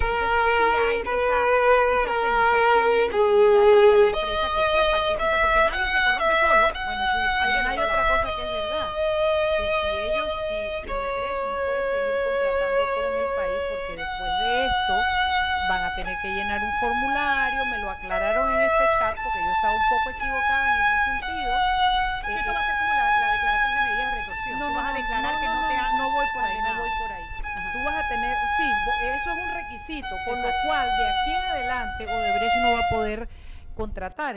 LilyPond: \new Staff \with { instrumentName = "violin" } { \time 4/4 \tempo 4 = 58 ais'4 b'4 ais'4 gis'4 | dis''4 e''8 fis''8 e''8 fis''4 e''8 | dis''2~ dis''8 cis''4.~ | cis''4. fis''2 gis''8~ |
gis''4. e''4 a''4 gis''8~ | gis''8 fis''4 gis''2 a''8~ | a''2~ a''8 gis''4.~ | gis''4 fis''2 f''4 | }